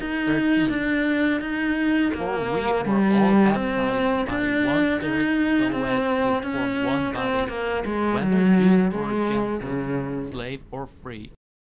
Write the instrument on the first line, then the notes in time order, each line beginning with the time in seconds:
cello
0.00 D#4
0.69 D4
1.40 D#4
2.14 A#3
2.85 G3
3.54 C4
4.29 D4
5.01 D#4
5.71 C4
6.43 C#4
7.15 C4
7.48 A#3
7.85 G#3
8.20 F#3
8.91 G#3
9.59 C#3